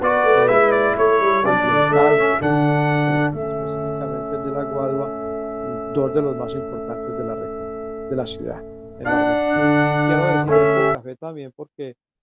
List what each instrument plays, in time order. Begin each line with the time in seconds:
0.00 tuba B3, trombone F#4, horn B4, trumpet D5
0.24 tuba A3
0.47 tuba G#3, trombone E4, trumpet E5
0.71 trumpet D5
0.97 tuba A3, horn A4, trumpet C#5
1.20 tuba G3
1.44 tuba F#3, trombone D4, trumpet D5
1.69 tuba D3
1.89 tuba A3, trumpet E5
2.17 trombone C#4
2.40 tuba D3, trombone D4, trumpet F#5
3.31 tuba A3, trombone C#4, trumpet E5
9.04 trombone D4, tuba D4, trumpet F#5
9.54 tuba D3
10.47 tuba A3, trombone C#4, trumpet E5
10.73 horn G4